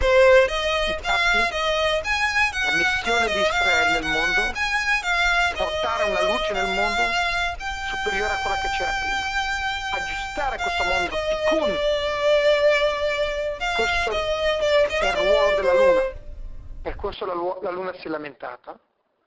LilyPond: \new Staff \with { instrumentName = "violin" } { \time 4/4 \tempo 4 = 119 c''4 dis''4 f''4 dis''4 | gis''4 fis''4 f''8 dis''8 f''4 | fis''4 gis''4 f''4 dis''4~ | dis''4 f''2 g''4~ |
g''1~ | g''4 f''4 dis''4 d''4~ | d''2. f''4 | dis''4 d''8 dis''16 f''16 d''4 c''4 | }